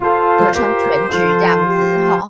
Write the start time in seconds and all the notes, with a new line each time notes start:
0.00 F4 A4 C5
0.54 G4 A#4
1.11 F3 F4 A4
1.65 G4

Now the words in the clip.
独撑全局这样子哈。